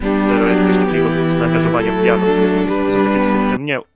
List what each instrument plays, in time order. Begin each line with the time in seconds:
0.00 cello G3, viola B3, violin D4 G4
0.42 cello F#3
0.88 cello E3, violin E4
1.78 cello F#3, viola A3, violin A4
2.24 violin D4
2.68 viola G3, cello G3, violin B4
3.15 viola B3